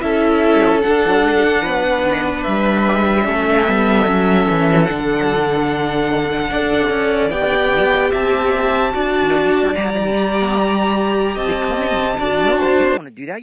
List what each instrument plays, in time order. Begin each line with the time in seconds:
0.00 cello C#4, viola E4, violin A4 E5
0.81 viola D4, cello D4, violin F#5
1.61 cello B3, violin B4
2.43 cello G3, violin E5
3.23 cello A3, viola C#4, violin A4
3.67 cello G3, viola B3
4.05 cello F#3, viola C#4
4.50 cello E3
4.84 cello D3, viola D4, violin F#5
6.50 cello D4, viola A4, violin D5
6.90 cello C#4
7.30 cello B3, viola G4, violin G5
8.10 cello C4, violin E5 A5
8.91 cello D4, viola F#4, violin D5
9.74 cello G3, viola G4, violin A#5
11.34 cello C4, violin D#5 A5
12.19 cello D4, viola F#4, violin D5
12.58 violin C5